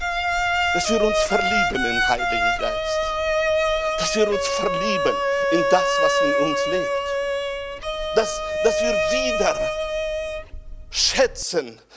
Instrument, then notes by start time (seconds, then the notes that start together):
violin
0.00 F5
0.84 D#5
1.28 F5
1.74 F#5
2.18 F5
2.58 D#5
4.31 C#5
7.82 D#5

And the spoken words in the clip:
dass wir uns verlieben im Heiligen Geist. Dass wir uns verlieben in das, was in uns lebt. Dass, dass wir wieder schätzen,